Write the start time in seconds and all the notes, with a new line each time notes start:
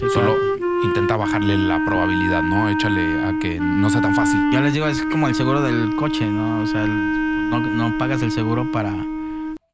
0.00 G4
0.58 F4
1.17 D#4
3.56 D4
4.77 D#4